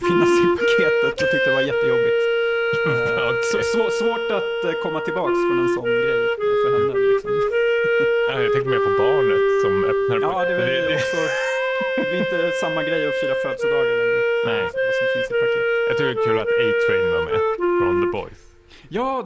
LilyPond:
\new Staff \with { instrumentName = "clarinet" } { \time 4/4 \tempo 4 = 106 f'4 ais'4 c''4 ais'4~ | ais'1~ | ais'4~ ais'16 f'4 ais'4 gis'8.~ | gis'16 g'8 gis'8 ais'4. gis'8 g'8.~ |
g'2~ g'16 c''4.~ c''16~ | c''1 | ais'2 c''4 ais'4~ | ais'8 a'8 ais'4. a'8 f'4 | }